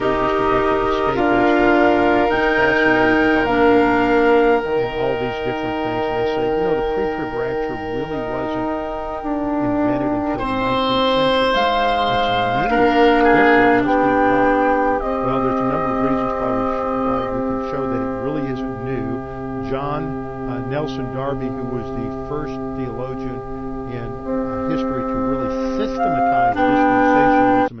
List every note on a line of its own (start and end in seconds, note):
0.00 1.15 D#4
0.00 1.14 G4
0.00 10.37 A#4
0.00 1.15 D#5
1.14 2.29 D4
1.14 2.29 F4
1.14 2.30 F5
2.29 3.44 D#4
2.29 3.47 D#4
2.29 3.45 G5
3.45 4.61 A#3
3.45 4.63 D4
3.45 4.58 F5
4.58 8.09 D#3
4.58 12.69 D#4
4.58 11.50 G5
8.09 9.23 D#4
9.23 10.38 D4
10.38 11.54 C4
10.38 12.69 C5
11.53 12.68 G#3
11.53 13.84 F5
12.68 13.83 A#3
12.68 14.99 D4
12.68 13.23 A#4
13.23 13.81 G#4
13.81 15.00 B3
13.81 27.66 G4
13.81 15.00 G5
14.99 26.53 C4
14.99 18.46 C4
14.99 17.30 D#5
17.30 25.95 E5
18.46 24.23 C3
24.24 26.54 C4
25.96 26.54 F5
26.53 27.68 B3
26.53 27.68 D4
26.53 27.68 G5